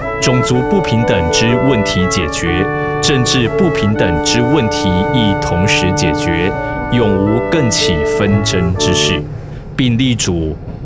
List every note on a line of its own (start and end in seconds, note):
0.00 0.49 C#4
0.00 0.50 E4
0.00 0.97 A4
0.00 0.50 E5
0.50 1.97 D4
0.50 0.74 D4
0.50 1.48 F#5
0.74 0.98 C#4
0.97 1.24 B3
0.97 1.96 B4
1.26 1.47 A3
1.47 1.94 G3
1.47 2.21 E5
1.94 2.43 A3
1.94 2.44 C#4
1.94 6.78 A4
2.21 3.44 D5
2.44 3.44 D3
2.44 3.43 F#4
3.44 3.92 A3
3.44 3.96 C#4
3.44 3.94 E5
3.92 4.90 D4
3.92 8.26 D4
3.92 7.24 F#5
4.95 6.02 D3
6.02 6.52 D4
6.53 6.76 C#4
6.76 7.01 B3
6.76 7.77 B4
7.01 7.26 A3
7.24 7.52 G3
7.24 8.72 E5
7.52 7.76 E3
7.78 8.27 A3
7.78 8.48 A4
8.27 8.77 A2
8.27 8.73 C#4
8.48 8.73 G4
8.73 9.26 D3
8.73 9.22 A3
8.73 9.26 F#4
8.73 9.24 D5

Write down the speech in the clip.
种族不平等之问题解决，政治不平等之问题亦同时解决，永无更起纷争之事，并力主